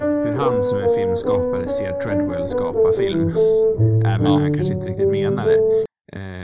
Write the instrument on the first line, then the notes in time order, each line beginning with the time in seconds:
tuba
0.00 D4
0.41 B3
0.81 A#3
1.24 B3
1.65 C#4
2.08 D4
2.27 C#4
2.50 B3
2.74 A3
2.95 G3
3.10 E3
3.34 A3
3.76 A2
4.18 D3
4.58 F#3
4.97 G3
5.43 A3